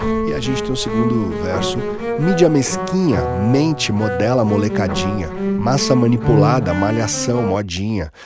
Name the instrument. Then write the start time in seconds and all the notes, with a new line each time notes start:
double bass
0.00 A3
0.44 G#3
0.88 A3
1.30 G#3
1.56 F#3
1.76 G#3
1.99 A#3
2.20 B3
2.69 F#3
3.14 B2
3.99 B3
4.48 A3
4.67 G3
4.93 F#3
5.35 G3
5.78 A3
6.22 D3
6.68 D4
7.12 C4
7.34 A#3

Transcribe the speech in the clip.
E a gente tem o segundo verso. Mídia mesquinha, mente, modela, molecadinha. Massa manipulada, malhação, modinha.